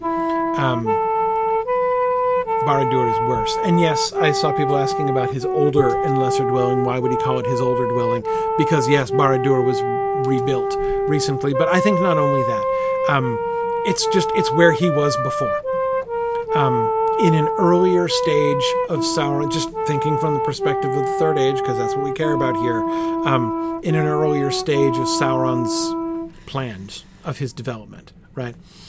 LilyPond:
\new Staff \with { instrumentName = "saxophone" } { \time 4/4 \tempo 4 = 73 e'4 a'4 b'4 a'4~ | a'4 g'4. fis'8 g'4~ | g'8 a'8 b'4 a'4 g'4~ | g'2 c''2 |
ais'4 a'4 d''4 c''8 ais'8 | a'2 b'4 e'4 | a'4 g'2 e'4~ | e'4 fis'4 e'2 | }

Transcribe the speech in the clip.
Um, Barad-dûr is worse. And yes, I saw people asking about his older and lesser dwelling. Why would he call it his older dwelling? Because yes, Barad-dûr was rebuilt recently, but I think not only that. Um, it's just it's where he was before. Um, in an earlier stage of Sauron, just thinking from the perspective of the Third Age, because that's what we care about here, um, in an earlier stage of Sauron's plans of his development, right?